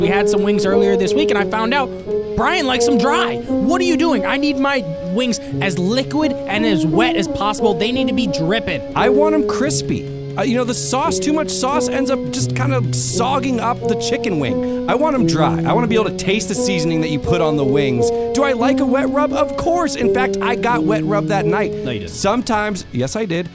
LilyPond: \new Staff \with { instrumentName = "tuba" } { \time 4/4 \tempo 4 = 87 gis4 ais8 gis8 fis4 gis4 | ais4 c'4 cis'2 | cis4 cis'8 dis'8 e'8 cis'8 ais8 c'8 | cis'4 gis4 cis2 |
fis4 b4 b,4 fis4 | ais4 b4 e4 fis4 | b4 ais8 gis8 ais4 c'4 | cis'4 g4 dis4 gis4 | }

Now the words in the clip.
We had some wings earlier this week and I found out Brian likes them dry. What are you doing? I need my wings as liquid and as wet as possible. They need to be dripping. I want them crispy. Uh, you know, the sauce, too much sauce ends up just kind of sogging up the chicken wing. I want them dry. I want to be able to taste the seasoning that you put on the wings. Do I like a wet rub? Of course. In fact, I got wet rub that night. No, you didn't. Sometimes, yes, I did.